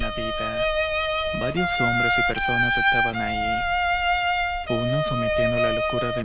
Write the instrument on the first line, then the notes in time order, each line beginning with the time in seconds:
violin
0.00 D#5
1.55 F5
2.34 G5
3.13 F5
4.66 D#5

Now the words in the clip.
la vida. Varios hombres y personas estaban ahí. Unos sometiendo la locura de